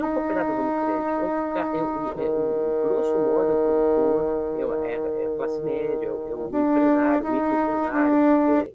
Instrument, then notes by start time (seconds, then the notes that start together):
bassoon
0.00 D#4
2.15 D#3
6.51 D4
7.22 D#4
7.92 D4